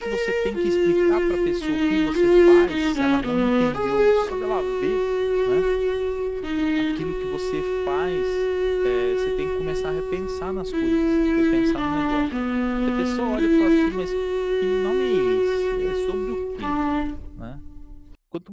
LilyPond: \new Staff \with { instrumentName = "viola" } { \time 4/4 \tempo 4 = 112 ais'4 f'2 dis'4 | f'4 dis'8 cis'8 b4 gis'4 | fis'1 | dis'4 fis'2.~ |
fis'1 | e'2 d'4 b4~ | b4 e'4 fis'2~ | fis'2. d'4 | }